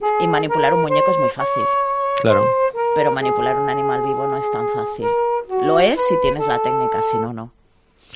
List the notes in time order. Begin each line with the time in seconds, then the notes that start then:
0.00 G#4
0.48 A#4
0.88 C5
1.37 C#5
2.26 C5
2.73 A#4
3.18 G#4
4.99 A#4
5.45 F#4
5.95 B4
6.36 A4